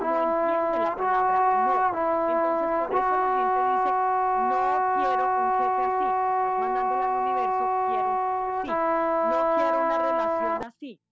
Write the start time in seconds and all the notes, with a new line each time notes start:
0.00 E4
0.98 F#4
1.93 E4
2.92 F#4
8.67 E4